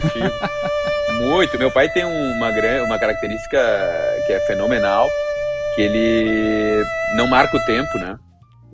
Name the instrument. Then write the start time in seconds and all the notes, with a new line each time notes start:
violin
0.00 D5
1.79 E5
3.56 D5
6.25 E5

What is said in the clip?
nativo. muito. Meu pai tem uma, uma característica que é fenomenal, que ele não marca o tempo, né?